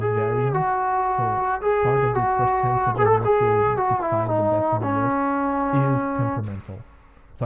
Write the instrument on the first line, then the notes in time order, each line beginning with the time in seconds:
trombone
0.00 G#4
0.54 F#4
1.61 G#4
2.14 F#4
2.97 G#4
3.05 A4
3.24 G#4
3.76 F#4
4.01 E4
4.27 D#4
4.82 C#4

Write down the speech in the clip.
variance, so part of the percentage of what will define the best and the worst, is temperamental. So